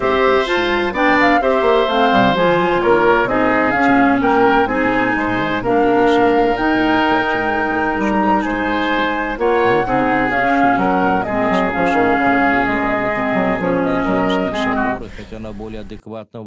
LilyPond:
<<
  \new Staff \with { instrumentName = "flute" } { \time 4/4 \tempo 4 = 128 e''4 a''4 g''8 f''8 e''4 | f''4 gis''4 cis''4 dis''4 | f''4 g''4 gis''2 | f''2 g''2~ |
g''4 ais''4 gis''2 | fis''2 f''4 fis''4 | dis''4 f''2 dis''4~ | dis''4 cis''8 dis''2~ dis''8 | }
  \new Staff \with { instrumentName = "oboe" } { \time 4/4 c''2 d''4 c''4~ | c''2 ais'4 gis'4~ | gis'4 ais'4 gis'4 c''4 | ais'1~ |
ais'2 c''2 | cis''4 gis'2 ais'4 | gis'1~ | gis'2 ais'4 gis'8 fis'8 | }
  \new Staff \with { instrumentName = "clarinet" } { \time 4/4 g'4 f'4 d'4 g'4 | c'4 f'2 dis'4 | cis'2 dis'2 | d'2 dis'2~ |
dis'1 | f'4 dis'4 cis'2 | c'4 cis'2. | c'4 cis'2 c'4 | }
  \new Staff \with { instrumentName = "bassoon" } { \time 4/4 c'4 f'4 b4 c'8 ais8 | a8 g8 f4 ais4 c'4 | cis'4 ais4 c'4 gis4 | ais2 dis'2~ |
dis'4 g4 gis2 | ais4 c'4 cis'4 fis4 | gis8 fis8 f8 dis8 cis4 gis4~ | gis8 fis8 f4 fis4 gis4 | }
>>